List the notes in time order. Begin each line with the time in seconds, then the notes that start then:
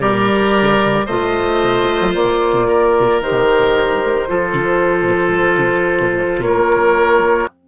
0.00 G3 G4 A#4 D5
1.06 A3 F4 C5 D#5
2.14 A#3 D5
2.67 A#4
3.20 D#3 G4 C5
4.28 F3 F4 A4
6.41 A#3 A#4 C#5